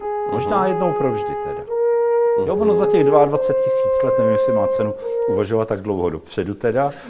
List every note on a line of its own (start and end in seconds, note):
0.00 1.67 G#4
1.67 2.48 A#4
2.48 3.31 G#4
3.32 4.99 C5
5.01 5.43 A#4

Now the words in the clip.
Možná jednou provždy teda. Jo, ono za těch 22 tisíc let, nevím, jestli má cenu uvažovat tak dlouho dopředu teda,